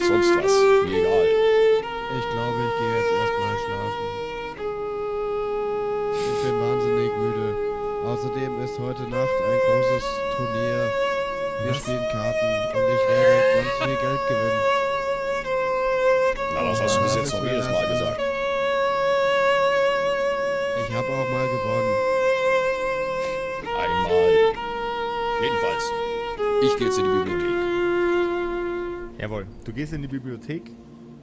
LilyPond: \new Staff \with { instrumentName = "violin" } { \time 4/4 \tempo 4 = 66 f'8 g'8 a'4 ais'2~ | ais'4 gis'2.~ | gis'2 c''4 cis''4~ | cis''4 dis''4 c''4 cis''4~ |
cis''4 c''4 cis''4 dis''4 | cis''2. c''4~ | c''2 ais'8 a'8 ais'4~ | ais'4 gis'8 fis'8 f'2 | }